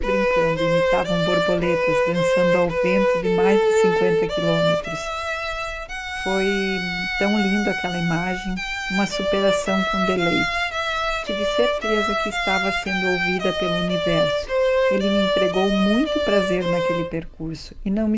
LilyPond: \new Staff \with { instrumentName = "violin" } { \time 4/4 \tempo 4 = 112 b'4 c''4 d''4 b'4 | c''4 b'4 a'2 | d''4 e''2 fis''4~ | fis''1 |
g''4 d''4 e''4 f''4 | e''4 d''4 e''4 f''4 | g''4 dis''4 d''4 c''4 | d''4 dis''4 d''4 c''4 | }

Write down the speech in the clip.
brincando, imitavam borboletas, dançando ao vento de mais de 50 quilômetros. Foi tão lindo aquela imagem, uma superação com deleite. Tive certeza que estava sendo ouvida pelo universo. Ele me entregou muito prazer naquele percurso e não me